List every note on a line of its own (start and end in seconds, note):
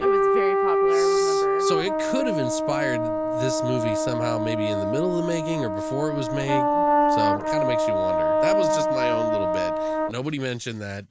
0.00 1.84 G4
1.84 6.46 D#4
6.46 7.38 D4
7.39 10.11 D#4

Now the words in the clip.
It was very popular. I remember. So it could have inspired this movie somehow, maybe in the middle of the making or before it was made. So kind of makes you wonder. That was just my own little bit. Nobody mentioned that.